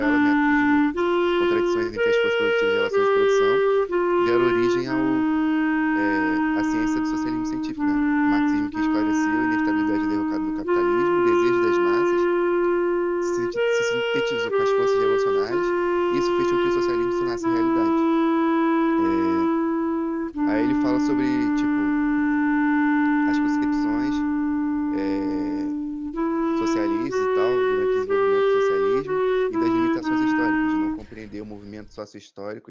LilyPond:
\new Staff \with { instrumentName = "clarinet" } { \time 4/4 \tempo 4 = 62 d'4 f'4 ais'4 g'4 | f'4 dis'2. | d'4 dis'2 f'4~ | f'2 ais'4 g'4 |
f'2 e'2~ | e'4 d'2.~ | d'2. e'4 | fis'4 g'4 fis'8 e'8 dis'4 | }